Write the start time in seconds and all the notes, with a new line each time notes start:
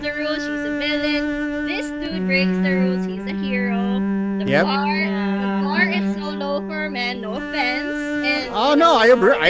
0.00 D4
2.11 F#3
3.15 G3
7.36 D4
8.44 A#3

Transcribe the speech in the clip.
the rules, she's a villain. This dude breaks the rules, he's a hero. The Yep. bar, the yeah bar mhm. is so low for men. No offense. And Oh you no, know, I agree. I